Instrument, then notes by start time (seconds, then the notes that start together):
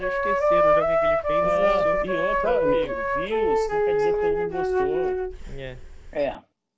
flute
0.00 C#5
0.40 D5
0.80 E5
1.23 D5
2.06 C#5
2.44 B4
2.86 C#5
3.29 A4
3.68 G#4
4.50 F#4